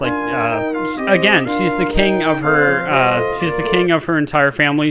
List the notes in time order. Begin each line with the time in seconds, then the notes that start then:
0.00 D4 F4 A#4 G#5
0.49 D#4 G5
0.74 F4 F5
0.97 C4 G4 C5 D#5
1.43 D4 F4 A#4 F5
1.93 D#4 G5
2.41 A3 C4 C5 F5
2.66 F3
2.90 G3 F4 D#5
3.15 A3
3.38 A#3 A#4 D5
3.63 A3